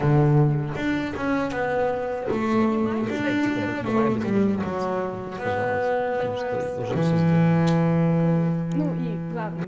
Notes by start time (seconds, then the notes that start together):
0.00 D3
0.75 D4
1.16 C#4
1.51 B3
2.31 A3
3.09 D4
3.84 A3
4.23 G3
4.63 F#3
5.38 B3
6.94 E3